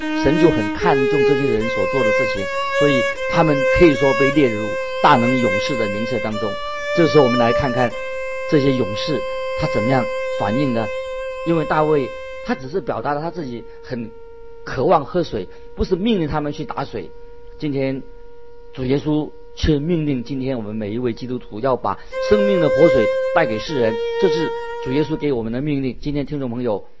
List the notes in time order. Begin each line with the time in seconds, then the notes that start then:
0.00 D#4
0.79 G#4
1.60 C5
2.36 C#5
3.16 C5
3.93 C#5
4.33 C5
6.32 D5
7.90 C5
12.62 A#4
22.11 C5
23.66 A#4